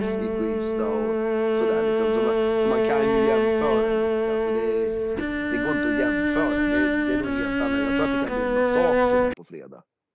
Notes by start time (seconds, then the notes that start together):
0.00 A3
5.19 D4
7.24 C#4
8.28 B3